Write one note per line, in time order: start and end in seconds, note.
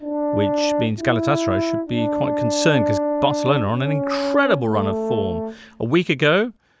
0.00 0.92 D4
0.97 1.86 E4
1.86 3.71 D4
3.71 4.63 C#4
4.63 5.56 A3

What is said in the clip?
which means Galatasaray should be quite concerned because Barcelona are on an incredible run of form. A week ago,